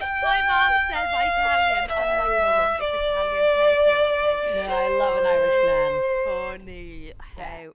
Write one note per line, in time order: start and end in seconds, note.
0.00 0.94 G5
0.94 1.87 F5
1.88 2.80 E5
2.80 4.67 D5
4.68 6.56 C5